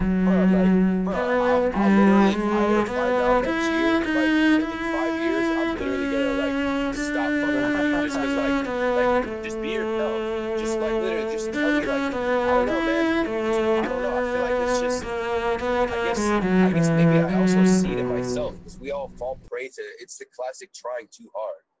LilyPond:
\new Staff \with { instrumentName = "cello" } { \time 4/4 \tempo 4 = 104 fis2 b4 g4 | gis4 b4 e'4 dis'4 | e'2 cis'2 | d'2 cis'4 b4 |
a1 | d'8 cis'8 b4 e'4 a4 | b2 ais4 b8 ais8 | gis8 fis8 e4 fis4 b,4 | }